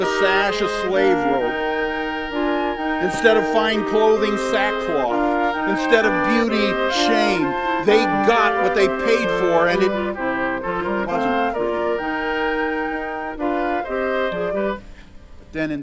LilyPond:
<<
  \new Staff \with { instrumentName = "flute" } { \time 4/4 \tempo 4 = 130 dis''2 f''4 g''4~ | g''4 gis''4 g''2 | dis''2. f''4 | g''2 dis''4 f''4 |
a''4 g''4 f''4 e''8 d''8~ | d''2 c''2 | f''4 d''4 g''2~ | g''4 f''4 dis''4 d''4 | }
  \new Staff \with { instrumentName = "oboe" } { \time 4/4 ais'4 c''4 ais'2~ | ais'1~ | ais'4 c''2 ais'4~ | ais'8 c''8 d''4 c''4. ais'8 |
c''4 d''2 c''4~ | c''4 b'4 g'4 a'8 ais'8 | c''4 ais'2.~ | ais'4 b'4 c''4. b'8 | }
  \new Staff \with { instrumentName = "clarinet" } { \time 4/4 g'4 gis'4 d'4 dis'4~ | dis'4 f'4 dis'2 | g'2 gis'4 f'4 | dis'4 d'4 g'4 f'4~ |
f'8 e'8 d'4 g'2 | a'4 g'8 f'8 e'4 f'4 | c'4 f'4 dis'2~ | dis'4 f'4 g'4 gis'8 g'8 | }
  \new Staff \with { instrumentName = "bassoon" } { \time 4/4 dis'4 gis4 ais4 dis4~ | dis4 d'4 dis'4 dis4 | dis'4 c'2 d'4 | dis'4 b4 c'4 d'4 |
f'4 b8 g8 a8 b8 c'4 | f4 g4 c4 f8 g8 | a4 ais4 dis2 | dis'4 d'4 c'4 f8 g8 | }
>>